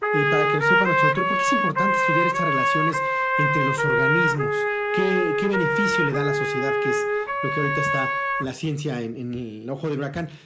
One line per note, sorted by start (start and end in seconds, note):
0.02 0.60 G#4
0.60 0.84 A#4
0.84 1.14 C5
1.15 1.73 C#5
1.75 2.33 C5
2.33 2.91 C#5
2.92 3.77 C5
3.77 4.36 A#4
4.38 5.52 G#4
5.52 6.10 A#4
6.12 7.26 G#4
7.26 8.43 C#5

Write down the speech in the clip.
eh, para que lo sepa nuestro autor, por qué es importante estudiar estas relaciones entre los organismos? ¿Qué, ¿Qué, beneficio le da a la sociedad, que es lo que ahorita está la ciencia en, en el ojo del huracán?